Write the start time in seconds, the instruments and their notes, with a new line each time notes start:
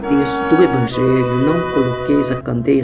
0.00 bassoon A#3, clarinet C#4, oboe C#5, flute F#5
0.89 bassoon B3, clarinet F#4, oboe B4, flute D#5